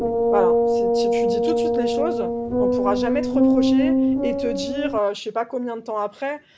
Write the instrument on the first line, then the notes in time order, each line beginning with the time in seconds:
tuba
0.00 A#3
2.50 B3
3.33 C4
4.16 C#4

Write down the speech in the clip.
Voilà, tu tu dis tout de suite les choses, on pourra jamais te reprocher et te dire, euh, je sais pas combien de temps après,